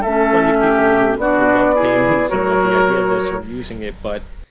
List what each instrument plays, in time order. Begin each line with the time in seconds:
0.00 bassoon A3, oboe A4, flute E5
0.07 clarinet C#4
0.60 oboe G4
1.17 bassoon B3, clarinet D4, oboe F#4, flute D5
1.75 clarinet E4, oboe G#4
2.27 bassoon F#3, clarinet F#4, oboe A#4, flute C#5